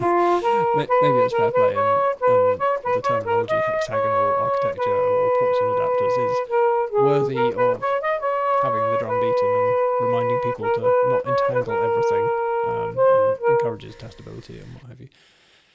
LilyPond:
\new Staff \with { instrumentName = "saxophone" } { \time 4/4 \tempo 4 = 139 f'4 ais'4 b'4 ais'8 b'8 | cis''4 b'4 cis''8 b'8 cis''8 ais'8 | dis''4 cis''2 b'4~ | b'2. ais'4 |
gis'4 ais'8 b'8 cis''8 dis''8 cis''4~ | cis''4 b'2.~ | b'8 ais'8 b'4 cis''8. b'16 ais'4~ | ais'2 c''4 ais'4 | }